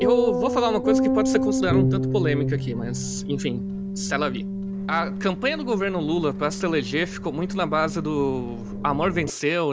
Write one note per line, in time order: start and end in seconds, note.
0.00 0.83 B3
0.83 1.68 C4
1.69 2.52 C3
2.52 9.28 G3